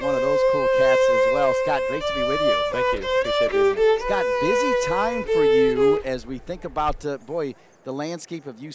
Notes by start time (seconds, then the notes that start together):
0.00 C5
2.00 D5
2.72 B4
3.02 C5
3.24 D5
3.51 G4
3.76 A4
3.99 B4
5.27 A4
5.75 G#4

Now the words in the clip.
one of those cool cats as well. Scott, great to be with you. Thank you. Appreciate being here. Scott, busy time for you as we think about, uh, boy, the landscape of youth